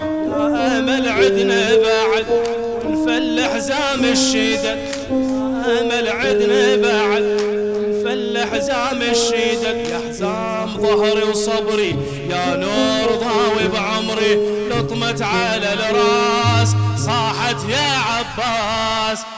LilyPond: \new Staff \with { instrumentName = "tuba" } { \time 4/4 \tempo 4 = 106 dis'8 d'8 c'4 g4 a4 | ais4 dis'4 cis'4 c'4 | cis'4 c'4 ais4 gis4~ | gis2. cis'4 |
ais2 fis4 gis4~ | gis4 cis4 cis'8 c'8 ais8 gis8 | fis4 gis4 cis4 fis4 | gis4 gis,4 cis2 | }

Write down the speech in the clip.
يا امل عدنا بعد ونفل حزام الشدد امل عدنا بعد. ونفل حزام الشدد يا حزام ظهري وصبري. يا نور ضاوي بعمري. لطمت على الراس. صاحت يا عباس.